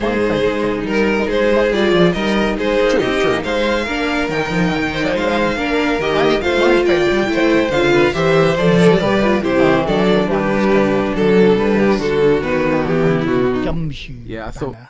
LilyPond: <<
  \new Staff \with { instrumentName = "violin" } { \time 4/4 \tempo 4 = 140 c''2 ais'4 c''4 | d''4 dis''4 c''4 dis''4 | f''2 g''2 | f''2 dis''4 f''4 |
g''2 f''4 e''4 | d''2 c''4 d''4 | b'2 a'4 b'4 | a'4 b'4 g'4 fis'4 | }
  \new Staff \with { instrumentName = "violin" } { \time 4/4 gis'2 ais'4 gis'4~ | gis'4 ais'4 gis'4 g'4 | c''4 ais'2~ ais'8 c''16 d''16 | c''4 ais'2 c''4 |
d''4 c''4. b'8 c''4~ | c''8 a'8 b'4 g'4 a'4 | g'2 a'4. g'8 | fis'2~ fis'8 e'4 dis'8 | }
  \new Staff \with { instrumentName = "viola" } { \time 4/4 dis'1 | f'4 dis'2.~ | dis'4 d'4 dis'2~ | dis'4 d'4 g'4 f'4~ |
f'4 e'4 f'4 g'4 | a'4 g'8 f'8 e'4 d'4~ | d'1~ | d'4 b2. | }
  \new Staff \with { instrumentName = "cello" } { \time 4/4 gis,4 gis4 g4 gis4 | g8 f8 g4 gis8 ais8 c'8 ais8 | gis4 ais4 dis8 f8 dis4 | gis4 ais4 dis4 a4 |
ais8 g8 a4 d4 e4 | f4 g4 c4 fis4 | g2 fis4 g4 | d4 dis4 e4 b,4 | }
>>